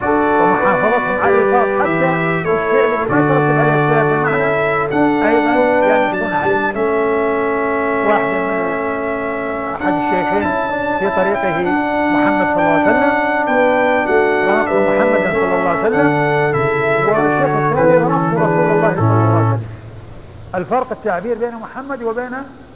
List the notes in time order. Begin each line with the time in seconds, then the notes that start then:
0.00 D4 F#4 A4 D5
0.59 B3 B4
1.23 G3 G4
1.83 E3 E5
2.43 A3 E4 A4 C#5
3.08 D3 F#4 D5
4.25 C#4 E4 E5
4.91 D4 F#5
5.52 B3 B4
5.82 G5
6.10 F#3 A4 A5
6.43 G3
6.73 A3 C#4 E5
9.79 D4 F#5
10.41 C#4 E4 A5
10.69 D4
11.03 E4
11.33 G5
11.62 D4 F#5
12.57 G5
12.84 C#4 F#5
13.46 B3 B4 G5
14.05 A3 F#4 F#5
14.66 G3 B4 E5
15.31 A3 C#4 A4
15.91 D3 D4 F#5
16.51 C#3 E4 E5
17.14 D3 F#4 D5
17.45 C#5
17.73 E3 B3 B4
18.04 C#4 A4
18.34 D4 G#4 B4
18.96 A2 C#4 E4 A4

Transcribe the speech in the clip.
ومحافظتهم على الألفاظ حتى الشيء الذي ما يترتب عليه اختلاف المعنى أيضا ينصون عليه. واحد من أحد الشيخين في طريقه محمد صلى الله عليه وسلم رمقت محمدا صلى الله عليه وسلم والشيخ الثاني رمقت رسول الله صلى الله عليه وسلم. الفرق التعبير بين محمد وبين